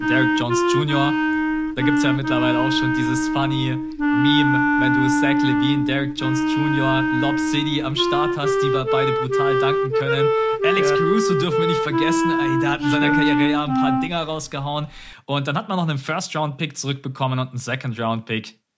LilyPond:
\new Staff \with { instrumentName = "clarinet" } { \time 4/4 \tempo 4 = 136 dis'4 f'4 dis'2 | d'4 dis'2.~ | dis'4 d'2.~ | d'2 dis'2~ |
dis'2 f'4 g'4 | a'4 g'4. a'16 ais'16 a'4 | g'2 a'4 e'4~ | e'4 d'2 c'4 | }